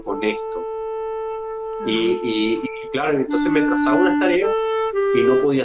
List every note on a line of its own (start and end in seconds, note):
0.00 3.27 A4
3.27 4.36 D4
4.39 4.92 A4
4.92 5.47 G4